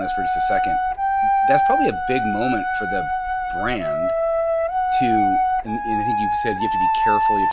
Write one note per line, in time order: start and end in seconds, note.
0.00 0.94 F#5
0.96 1.89 G5
1.89 3.76 F#5
3.77 4.67 E5
4.67 5.61 F#5
5.66 6.58 G#5
6.58 7.51 A5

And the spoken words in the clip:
this for just a second that's probably a big moment for the brand to and, and I think you said you have to be careful you have